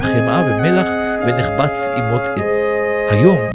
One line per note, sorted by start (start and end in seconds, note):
0.00 1.18 C4
0.00 3.52 G#4
0.00 1.78 D#5
0.00 0.59 G#5
0.59 1.17 F#5
1.19 2.37 C#4
1.19 2.37 F5
1.78 2.37 C#5
2.37 3.52 G#3
2.37 3.52 C5
2.37 3.52 D#5